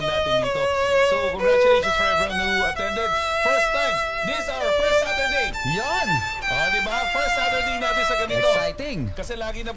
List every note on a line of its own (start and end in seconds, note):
0.00 0.43 D#5
0.43 1.35 C#5
1.39 1.82 B4
1.82 2.28 E5
2.29 2.75 F#5
2.75 4.60 E5
4.60 5.05 D5
5.05 5.51 G5
5.53 6.41 A5
6.41 6.87 G5
6.90 7.80 F5
7.80 8.26 E5
8.29 8.75 D5